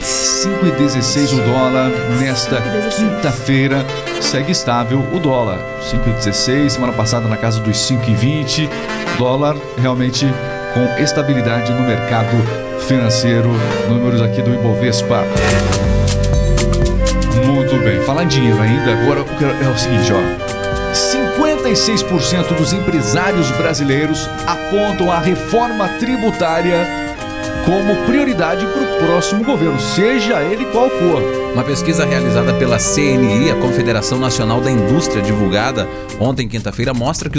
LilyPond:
<<
  \new Staff \with { instrumentName = "violin" } { \time 4/4 \tempo 4 = 53 e''4 f''4 g''8. f''16 e''4~ | e''1~ | e''4 g''4 f''4 dis''4 | d''2. c''4 |
g''4 gis''4 g''4 dis''4 | f''4 g''4. gis''8 ais''4 | gis''4 g''4 f''4 dis''8 d''8~ | d''2 c''2 | }
  \new Staff \with { instrumentName = "violin" } { \time 4/4 c''2 d''4 c''4~ | c''1~ | c''4 d''2 c''4 | b'2. c''4 |
ais'4 dis''4 d''4 c''4~ | c''8 d''8 dis''2 f''4 | dis''4 d''4 c''2~ | c''4 b'4 g'2 | }
  \new Staff \with { instrumentName = "viola" } { \time 4/4 g'4 a'4 g'2~ | g'1~ | g'1~ | g'2~ g'8 f'8 dis'8 f'8 |
g'8 f'8 dis'8 f'8 g'2 | gis'4 ais'2. | dis'8 f'8 g'4 gis'4 g'4 | gis'4 g'8 f'8 dis'2 | }
  \new Staff \with { instrumentName = "cello" } { \time 4/4 c'4 a4 b4 c'4~ | c'1~ | c'4 b2 c'4 | g2. c'8 d'8 |
dis'8 d'8 c'4 b4 c'8 ais8 | gis4 dis'2~ dis'8 d'8 | c'4 ais4 gis8 ais8 c'4 | f4 g4 c'2 | }
>>